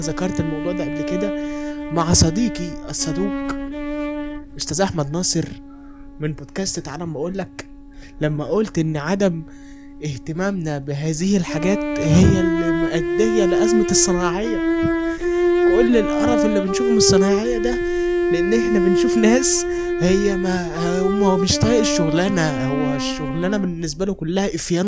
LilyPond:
\new Staff \with { instrumentName = "viola" } { \time 4/4 \tempo 4 = 81 d'1 | cis'4 d'4 cis'2~ | cis'1~ | cis'2.~ cis'8 d'8~ |
d'8 e'4 f'2 e'8~ | e'8 f'4 d'4 g'4 f'8~ | f'1 | g'4 d'4 c'2 | }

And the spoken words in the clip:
ذكرت الموضوع ده قبل كده مع صديقي الصدوق أستاذ أحمد ناصر من بودكاست تعالى ما أقول لك. لما قلت إن عدم اهتمامنا بهذه الحاجات هي اللي مؤدية لأزمة الصناعية. كل القرف اللي بنشوفه من الصناعية ده لأن إحنا بنشوف ناس هي ما هم مش طايق الشغلانة. هو الشغلانة بالنسبة له كلها إفيان